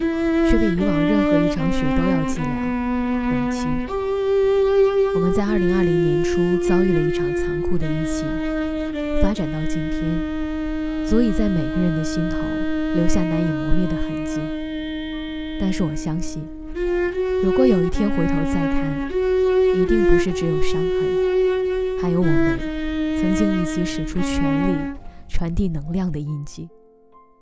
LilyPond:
\new Staff \with { instrumentName = "viola" } { \time 4/4 \tempo 4 = 77 e'4 d'4 c'4 b4~ | b4 g'2 f'4~ | f'2 dis'4. d'8 | dis'1~ |
dis'1~ | dis'4. f'8 fis'4 cis'4~ | cis'8 fis'4 f'8 fis'2~ | fis'8 e'8 dis'2 cis'4 | }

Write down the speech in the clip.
却比以往任何一场雪都要寂寥、冷清。我们在二零二零年初遭遇了一场残酷的疫情，发展到今天，足以在每个人的心头留下难以磨灭的痕迹。但是我相信，如果有一天回头再看，一定不是只有伤痕，还有我们曾经一起使出全力传递能量的印记。